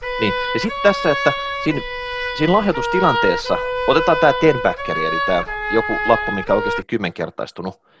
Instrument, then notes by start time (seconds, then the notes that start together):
oboe
0.02 B4
0.68 C#5
1.69 B4
2.73 A#4
3.44 B4
4.77 C#5
5.46 G#4
6.47 A#4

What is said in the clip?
Niin, ja sitten tässä, että siinä, siinä lahjoitustilanteessa, otetaan tämä tenbackeri, eli tämä joku lappu, mikä on oikeasti kymmenkertaistunut,